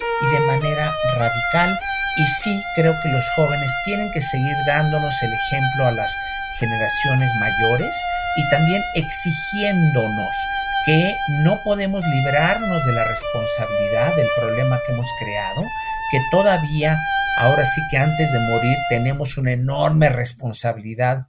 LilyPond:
\new Staff \with { instrumentName = "violin" } { \time 4/4 \tempo 4 = 100 ais'4 dis''4 f''4 g''4 | f''2. g''4~ | g''2. gis''4 | g''4 f''2 g''4~ |
g''1 | f''4 e''4 d''2~ | d''4 ais''4 a''2 | g''2 f''2 | }